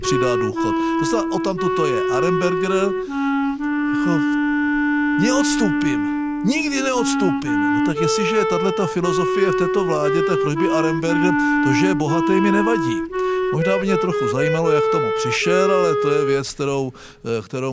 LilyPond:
\new Staff \with { instrumentName = "clarinet" } { \time 4/4 \tempo 4 = 117 fis'4 e'2 fis'4~ | fis'2 cis'4 d'4~ | d'1~ | d'4. cis'4 d'4 a'8~ |
a'4. fis'2 g'8~ | g'8 e'4 d'2 e'8~ | e'4. fis'4 b'8 a'8 gis'8 | b'8 a'4. gis'2 | }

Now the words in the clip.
přidá důchod. To se o tam to je. Aremberger, jako neodstúpim. Nikdy neodstúpim. No tak jestliže je tato filozofie v této vládě, tak proč by Arenberger to, že je bohatý, mi nevadí. Možná by mě trochu zajímalo, jak tomu přišel, ale to je věc, kterou, eh, kterou